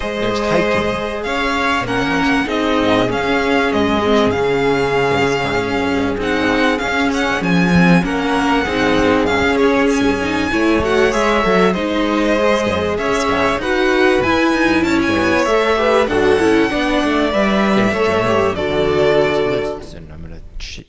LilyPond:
<<
  \new Staff \with { instrumentName = "violin" } { \time 4/4 \tempo 4 = 97 dis''2 f''4 fis''4 | dis''4 f''4 dis''4 f''4~ | f''2 fis''4 f''8 fis''8 | gis''4 fis''2 f''8 cis''8 |
gis''4. fis''8 e''4 dis''4~ | dis''4 e''4 fis''4 gis''4 | a''16 gis''8. e''4 fis''2 | e''2 d''2 | }
  \new Staff \with { instrumentName = "violin" } { \time 4/4 c''2 cis''4 ais'4 | gis'1~ | gis'1~ | gis'4 ais'4 gis'2~ |
gis'4 cis''2 c''4~ | c''4 cis''4 b'2 | cis''4. b'8 a'4 d''4~ | d''4 cis''4 a'2 | }
  \new Staff \with { instrumentName = "viola" } { \time 4/4 gis'2. cis'4 | dis'4 cis'4. c'8 cis'4~ | cis'2 dis'4 cis'4~ | cis'8 c'8 cis'4 dis'4 cis'4~ |
cis'8 dis'8 e'8 fis'8 gis'8 a'8 dis'4 | gis'2 fis'4 e'4~ | e'4 a'8 g'8 fis'8 e'8 d'4 | b'4 a'8 g'8 fis'2 | }
  \new Staff \with { instrumentName = "cello" } { \time 4/4 gis2 cis'4 ais4 | c'4 cis'4 gis4 cis4~ | cis4 cis'4 c'4 cis'4 | f4 ais4 c'4 cis'4~ |
cis'4 a4 gis8 fis8 gis4~ | gis4 cis'4 dis'4 e'8 dis'8 | cis'8 b8 a4 d'8 cis'8 b8 a8 | g4 a4 d2 | }
>>